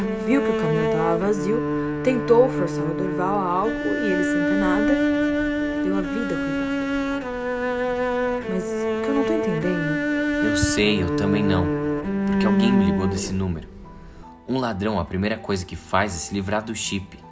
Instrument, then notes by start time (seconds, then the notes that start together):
cello
0.00 A3
1.24 D3
3.64 D4
6.03 C#4
7.22 B3
8.42 A3
9.62 D4
10.83 D3
12.03 G3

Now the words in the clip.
viu que o caminhão estava vazio, tentou forçar o Dorval a algo e ele, sem ter nada, deu a vida, coitado. Mas o que eu não tô entendendo. Eu sei, eu também não. Porque alguém me ligou desse número. Um ladrão, a primeira coisa que faz é se livrar do chip.